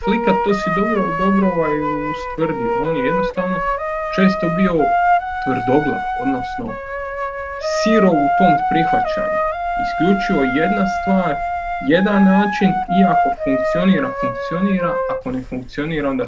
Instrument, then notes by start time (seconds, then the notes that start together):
flute
0.02 A#4
0.47 D#5
0.95 C#5
1.41 B4
2.39 A#4
2.84 B4
3.35 C#5
3.77 D#5
4.77 F5
5.19 F#5
6.67 C#5
7.61 D#5
8.11 F5
8.57 F#5
9.04 D#5
9.52 F5
11.92 G#5
12.60 F#5
12.87 F5
13.37 D#5
13.81 C#5
14.76 C5